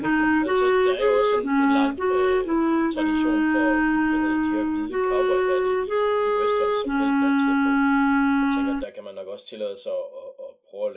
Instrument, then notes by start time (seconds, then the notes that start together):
clarinet
0.00 D#4
0.45 F#4
0.98 G#4
1.42 C#4
1.97 F#4
2.44 E4
2.93 D#4
4.90 F#4
5.87 G#4
6.85 C#4